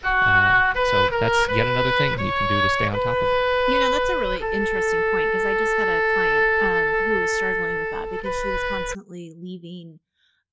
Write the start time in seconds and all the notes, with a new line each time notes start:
0.03 F#4
0.75 B4
1.11 A#4
1.47 B4
2.17 C#5
2.93 B4
4.40 A4
8.24 B4